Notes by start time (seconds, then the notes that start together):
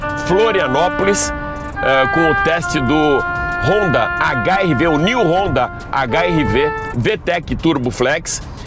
0.00 D4
1.75 G4
2.60 F4
6.09 A4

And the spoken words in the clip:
Florianópolis uh, com o teste do Honda HRV, o New Honda HRV VTEC Turbo Flex.